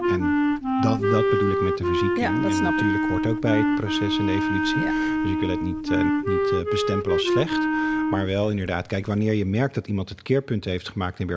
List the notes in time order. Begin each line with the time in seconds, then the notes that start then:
0.00 F4
0.18 D4
0.60 C4
0.99 G4
1.80 F4
2.22 D#4
3.41 D4
3.82 D#4
5.83 D4
6.23 G4
6.62 G#4
7.05 G4
7.23 F4
7.44 D#4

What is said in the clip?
En dan, dat bedoel ik met de verzieking. Ja, dat en ik. natuurlijk hoort ook bij het proces en de evolutie. Ja. Dus ik wil het niet, eh, niet eh, bestempelen als slecht. Maar wel inderdaad, kijk, wanneer je merkt dat iemand het keerpunt heeft gemaakt en weer